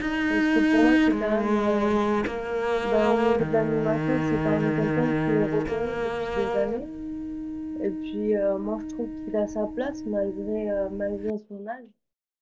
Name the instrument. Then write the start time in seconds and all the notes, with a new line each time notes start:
cello
0.00 D#4
1.11 G#3
2.26 A#3
3.39 D#3
5.68 A#3
6.77 D#4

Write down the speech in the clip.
Parce que pour moi, c'est quand même, euh, ben, au niveau de l'animation, c'est quand même quelqu'un qui est reconnu depuis des années. Et puis, euh, moi, je trouve qu'il a sa place malgré, malgré son âge.